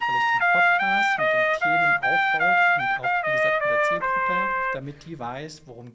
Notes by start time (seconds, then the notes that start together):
0.00 A#5
0.40 F5
0.79 G5
1.18 D#5
1.60 F5
2.02 G5
2.39 F5
2.78 G5
3.03 F5
3.23 D#5
3.60 D5
4.01 C5